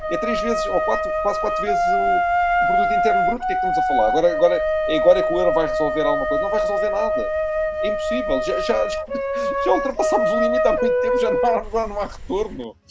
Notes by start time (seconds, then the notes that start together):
0.00 D#5
1.66 F5
3.39 F#5
4.21 D#5
9.08 C#5
9.96 D#5
10.77 B4